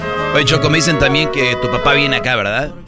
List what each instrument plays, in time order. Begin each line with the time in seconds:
0.00 bassoon G#3, clarinet G#4, oboe C5, flute D#5
0.43 bassoon C#4, oboe C#5, flute E5
0.89 bassoon A#3, clarinet F#4
1.01 flute F#5
1.11 flute E5
1.31 bassoon B3, oboe B4, flute D#5
1.78 bassoon A#3, clarinet G#4, flute E5
2.03 bassoon G#3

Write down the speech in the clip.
Oye, Choco, me dicen también que tu papá viene acá, ¿verdad?